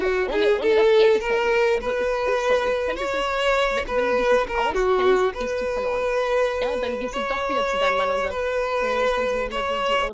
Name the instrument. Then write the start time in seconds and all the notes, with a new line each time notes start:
violin
0.00 F#4
0.31 G#4
0.62 A4
1.20 A#4
1.81 B4
2.95 C#5
3.87 B4
4.47 A#4
4.74 F#4
5.34 B4
7.12 C#5
8.30 B4
9.51 C#5